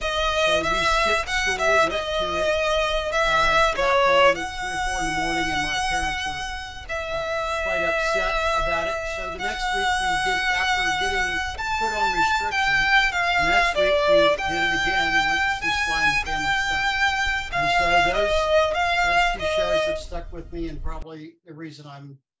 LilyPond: \new Staff \with { instrumentName = "violin" } { \time 4/4 \tempo 4 = 96 dis''4 e''4 fis''8 e''8 dis''4~ | dis''4 e''4 cis''4 fis''4~ | fis''2. e''4~ | e''2. fis''4~ |
fis''2~ fis''8 a''4. | g''4 f''4 d''4 g''4~ | g''4 gis''4 g''2 | f''4 dis''4 f''4 dis''4 | }